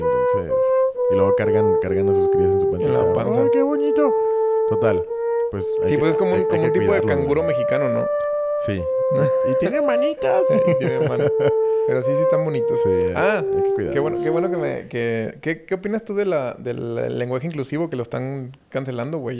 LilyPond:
\new Staff \with { instrumentName = "horn" } { \time 4/4 \tempo 4 = 130 b'4 c''4 b'4 a'4 | g'2 a'4 ais'4 | a'2. ais'4 | a'1 |
d''2. c''4~ | c''4 d''4 c''4. ais'8 | a'2 c''4 ais'4~ | ais'8 a'8 g'4 f'2 | }